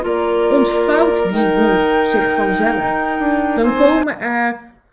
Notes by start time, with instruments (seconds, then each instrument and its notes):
0.00 bassoon A#3, clarinet F4, oboe A#4, flute D5
1.29 bassoon D#3, clarinet D#4, flute G5
2.79 bassoon D#4
3.19 bassoon D4
3.62 bassoon C4, oboe C5, flute G#5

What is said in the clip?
ontvouwt die hoe zich vanzelf. Dan komen er